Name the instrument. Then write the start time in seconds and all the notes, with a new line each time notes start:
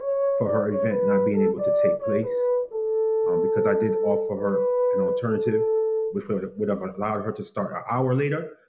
horn
0.00 C#5
0.45 D5
0.70 C#5
0.90 B4
1.34 A4
1.58 D5
1.99 C#5
2.23 B4
2.70 A4
4.36 B4
5.28 A4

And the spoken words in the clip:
for her event not being able to take place um, because I did offer her an alternative, which would, would have allowed her to start an hour later.